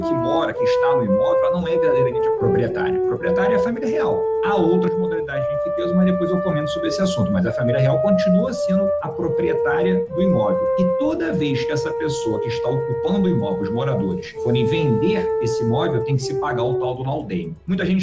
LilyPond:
\new Staff \with { instrumentName = "horn" } { \time 4/4 \tempo 4 = 113 e'4 b'4 c''4 b'4 | a'8 g'8 fis'4 b'4 a'4~ | a'2 d''2~ | d''2 dis''2 |
d''4 ais'2 c''4~ | c''4 ais'2.~ | ais'2. a'4~ | a'2~ a'8 g'8 fis'4 | }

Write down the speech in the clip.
que mora, que está no imóvel, ela não é verdadeiramente proprietária. Proprietária é a família real. Há outras modalidades de enfiteuse, mas depois eu comento sobre esse assunto. Mas a família real continua sendo a proprietária do imóvel. E toda vez que essa pessoa pessoa que está ocupando o imóvel, os moradores, forem vender esse imóvel, tem que se pagar o tal do laudêmio. Muita gente